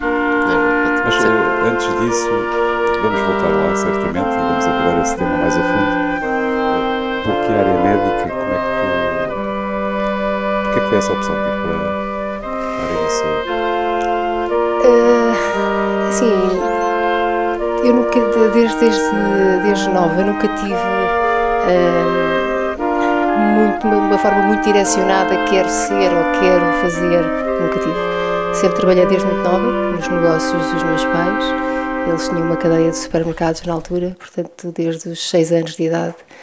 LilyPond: <<
  \new Staff \with { instrumentName = "flute" } { \time 4/4 \tempo 4 = 58 ais'4 c''4 d''4 e''4 | f''4 g''2 f''4 | dis''4 d''2. | dis''4 f''4 d''4 dis''4 |
f''4 d''4 g''2 | f''4 dis''4 f''4 g''4 | f''2 dis''4 d''4~ | d''4 c''2. | }
  \new Staff \with { instrumentName = "oboe" } { \time 4/4 f'2 ais'2 | c''4 b'4 c''4. b'8 | c''4 b'2. | c''2 ais'2 |
c''4 ais'2~ ais'8 dis''8 | d''4 c''4 ais'8 gis'8 g'4 | c''4 d''4. c''4. | b'4 g'2. | }
  \new Staff \with { instrumentName = "clarinet" } { \time 4/4 d'4 f'2 g'4 | c'4 d'4 c'4 f'4 | g'1~ | g'4 f'2 g'4 |
f'2 dis'2 | ais'8 gis'8 g'4 f'4 dis'4~ | dis'4 d'4 dis'8 g'8 gis'4 | g'8 f'8 dis'2. | }
  \new Staff \with { instrumentName = "bassoon" } { \time 4/4 ais4 a4 ais4 g4 | a4 f4 dis4 d4 | c4 g2. | c'8 ais8 a4 ais8 gis8 g4 |
a4 ais4 dis8 f8 g8 gis8 | ais4 c'4 d'4 dis'4 | a4 b4 c'4 f4 | g4 c'2. | }
>>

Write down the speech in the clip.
Não é verdade. Mas eh, antes disso, vamos voltar lá, certamente, e vamos abordar esse tema mais a fundo. Eh, porque a área médica, como é que tu. Porquê é que foi essa opção de ir para a área da saúde? Ah, assim, eu nunca, de- desde, desde, desde nova, eu nunca tive ah, muito, uma, forma muito direcionada, quero ser ou quero fazer, nunca tive. Sempre trabalhei desde muito nova, nos negócios dos meus pais. Eles tinham uma cadeia de supermercados na altura, portanto, desde os seis anos de idade